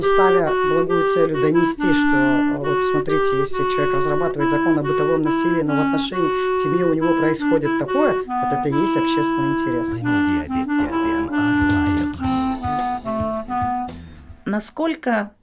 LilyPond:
\new Staff \with { instrumentName = "clarinet" } { \time 4/4 \tempo 4 = 138 g'4 fis'4 g'4 fis'8 e'8 | d'2 fis'4 g'4 | fis'2 e'4 fis'4 | e'4 cis'4 fis'2 |
e'4 d'8 e'8 fis'4 b4 | e'2. d'4 | c'8 d'8 e'4 d'2 | c'4 b4 a4 b4 | }